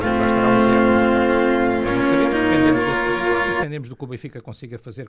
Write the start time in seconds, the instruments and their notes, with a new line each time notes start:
0.00 double bass A3, cello C4, violin F4, flute F5
1.82 double bass A#3, cello C#4, flute C#5
2.31 cello D#4
2.74 cello F4, violin A#4